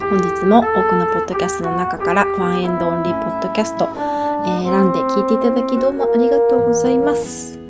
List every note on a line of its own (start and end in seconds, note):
0.00 0.61 G4
0.61 1.27 A4
1.32 1.63 G4
1.63 1.96 F#4
2.00 2.63 G4
2.63 3.95 E4
3.97 4.62 D4
4.62 5.94 C4
5.94 7.26 A#3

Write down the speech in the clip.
本日も多くのポッドキャストの中から One and Only ポッドキャスト、えー、選んで聞いていただきどうもありがとうございます。